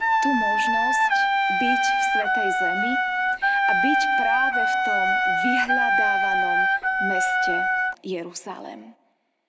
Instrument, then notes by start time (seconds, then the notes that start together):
trumpet
0.00 A5
1.10 G5
2.23 F#5
3.41 G5
4.52 F#5
5.67 G5
6.82 F#5